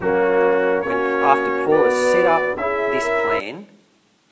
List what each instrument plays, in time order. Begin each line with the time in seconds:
0.00 tuba F#3, trombone A#3, horn C#4, trumpet F#4
0.81 tuba A#3, trombone C#4, horn F#4, trumpet C#5
1.69 tuba B3, trombone B3, trumpet D5
2.56 tuba C#4, trombone E4, horn G#4, trumpet E5
3.02 horn A#4